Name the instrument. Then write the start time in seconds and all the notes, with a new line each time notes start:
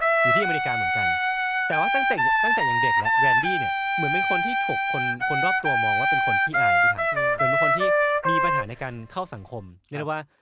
trumpet
0.00 E5
0.41 F#5
1.71 G5
2.17 A5
2.59 A#5
3.04 A5
3.43 G5
5.19 F#5
5.63 G5
6.52 F5
6.97 E5
7.15 D5
7.38 E5
7.79 D5
8.23 C5